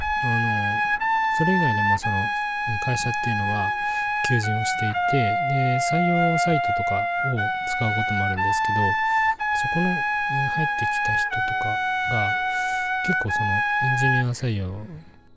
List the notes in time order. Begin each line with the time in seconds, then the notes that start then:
0.00 G#5
0.99 A5
2.02 G#5
4.43 F#5
4.93 F5
7.36 F#5
8.37 A5
9.38 G#5
11.30 F#5
13.27 G#5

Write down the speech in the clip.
あの、それ以外でもその会社っていうのは求人をしていて、で、採用サイトとかを使うこともあるんですけど、そこの、入ってきた人とかが、結構そのエンジニア採用